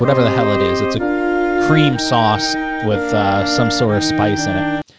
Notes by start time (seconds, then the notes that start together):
0.00 C4 G4 C5 D#5
0.96 D4 F4 A#4 F5
1.93 D#4 G5
2.88 A#3 D4 F5
3.87 D#3 D#4 G5
4.36 D4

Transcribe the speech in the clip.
whatever the hell it is. It's a cream sauce with uh, some sort of spice in it.